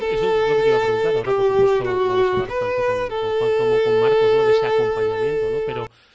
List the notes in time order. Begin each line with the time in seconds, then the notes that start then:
0.00 A4
1.24 G4
1.84 F#4
2.49 B4
3.09 A4